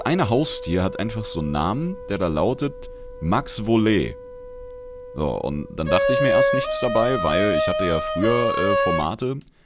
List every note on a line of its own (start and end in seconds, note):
0.00 5.80 B4
5.85 6.64 C#5
6.64 8.22 D#5
8.22 9.02 C#5